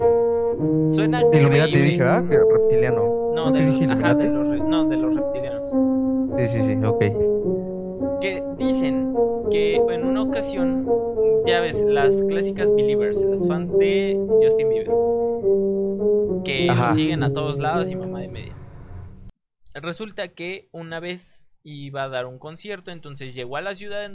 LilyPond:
\new Staff \with { instrumentName = "tuba" } { \time 4/4 \tempo 4 = 105 ais4 dis4 ais4 f4 | a4 ais4 c'4 d'4 | dis'4 cis'4 c'4 cis'8 c'8 | ais8 gis8 fis4 cis'4 c'4 |
ais8 gis8 ais8 c'8 cis'8 c'8 ais8 a8 | ais8 gis8 g4 gis4 g8 f8 | g4 a4 ais4 g4 | gis8 fis8 f8 dis8 cis4 fis4 | }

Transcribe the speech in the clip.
Suena Illuminati dije, ¿verdad? Que reptiliano. No, de los, ajá, de los, no, de los reptilianos. Sí, sí, sí, ok. Que dicen que en una ocasión, ya ves, las clásicas believers, las fans de Justin Bieber, que lo siguen a todos lados y mamá de media. Resulta que una vez iba a dar un concierto, entonces llegó a la ciudad en